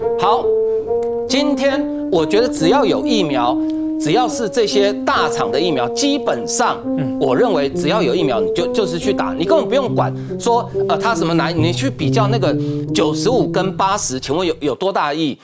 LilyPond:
\new Staff \with { instrumentName = "tuba" } { \time 4/4 \tempo 4 = 140 ais4 a4 ais4 c'4 | d'4 dis'8 d'8 c'4 d'4 | dis'2 cis'4 c'4 | ais1 |
c'2 f4 g8 a8 | b4 c'4 g4 c4 | fis4 g4 e4 b,4 | c4 d4 dis4 e4 | }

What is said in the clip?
好，今天我觉得只要有疫苗，只要是这些大厂的疫苗，基本上，嗯，我认为只要有疫苗，你就就是去打，你根本不用管说呃它什么难，你去比较那个九十五跟八十，请问有有多大意义？